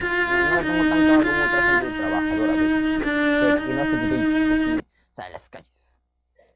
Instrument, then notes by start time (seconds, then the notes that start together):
cello
0.00 F4
0.62 D#4
1.22 F4
1.81 D#4
3.03 D4
3.58 D#4